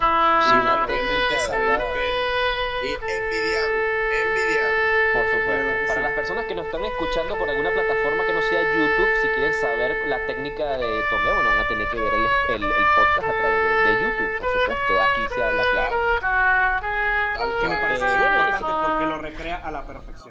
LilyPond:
\new Staff \with { instrumentName = "oboe" } { \time 4/4 \tempo 4 = 100 e'4. b'4 a'8 b'4~ | b'4 a'2.~ | a'2.~ a'16 b'8.~ | b'16 a'2.~ a'8.~ |
a'2 d''2 | cis''4 d''4 a'2 | b'8 cis''4 b'4 ais'8 fis'4 | gis'4 ais'8 gis'8 g'4 dis'4 | }